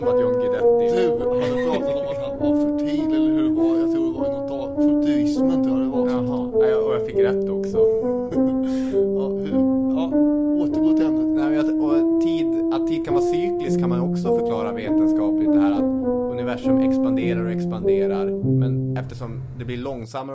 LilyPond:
\new Staff \with { instrumentName = "tuba" } { \time 4/4 \tempo 4 = 101 b4 ais4 b4 cis'4 | d'4 dis'4 e'4 cis'4 | d'4 c'4 b4 a4 | g4 a8 b8 c'4 g4 |
c'4 d'4 dis'2 | e'2 f'4 f4 | ais4 dis'4 d'8 c'8 b4 | c'4 f4 g4 c4 | }